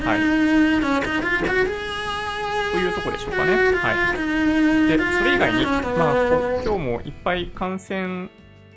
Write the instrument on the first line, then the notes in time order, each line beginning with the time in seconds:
cello
0.00 D#4
0.82 C#4
1.05 D#4
1.22 F4
1.47 F#4
1.66 G#4
3.32 F#4
3.73 F4
4.15 D#4
4.98 F4
5.43 D#4
5.63 C#4
5.82 B3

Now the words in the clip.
はい。というとこでしょうかね。はい。で、それ以外に、まあ、今日もいっぱい感染